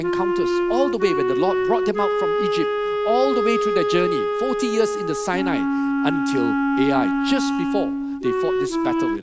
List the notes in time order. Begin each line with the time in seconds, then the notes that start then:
0.00 F4
0.96 F#4
1.91 G#4
5.32 C#4
8.21 F#4
8.68 E4